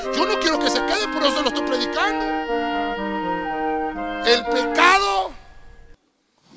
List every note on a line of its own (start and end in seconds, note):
0.00 0.50 C4
0.00 0.49 G4
0.00 0.50 C5
0.00 0.51 D#5
0.50 0.98 D4
0.50 0.98 F4
0.50 0.98 A#4
0.50 0.75 F5
0.75 0.97 G5
0.97 1.47 C4
0.97 1.48 D#4
0.97 1.47 C5
0.97 1.96 G#5
1.47 1.97 D4
1.47 1.98 F4
1.47 3.95 A#4
1.97 2.47 D#4
1.97 2.46 D#4
1.97 2.46 G5
2.46 2.71 A#3
2.46 2.94 D4
2.46 2.96 F5
2.72 2.96 G#3
2.94 3.20 G3
2.94 4.42 D#4
2.94 3.44 A#5
3.20 3.45 F3
3.44 3.93 D#3
3.44 3.93 G5
3.93 4.42 G#3
3.93 4.44 C5
3.93 4.91 F5
4.44 4.93 A#3
4.44 4.94 D4
4.44 4.68 A#4
4.69 4.94 G#4